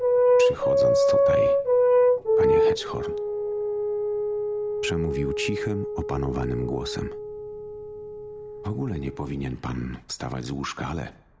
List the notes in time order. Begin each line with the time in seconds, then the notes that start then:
0.00 B4
0.58 C#5
1.65 B4
2.24 A4
2.78 G#4